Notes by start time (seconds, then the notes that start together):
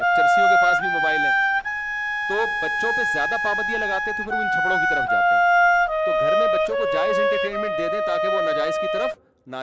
0.00 F5
0.80 G5
1.63 G#5
4.29 F#5
5.07 F5
5.87 D#5
6.69 C#5
7.51 D#5